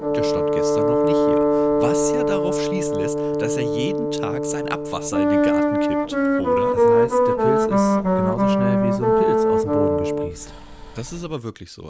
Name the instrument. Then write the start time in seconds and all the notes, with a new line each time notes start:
bassoon
0.00 D3
5.11 D4
6.10 C#4
6.43 B3
6.74 A#3
7.09 B3
7.36 A3
7.69 G3
8.03 F#3
8.35 G3
8.99 A3
9.64 D3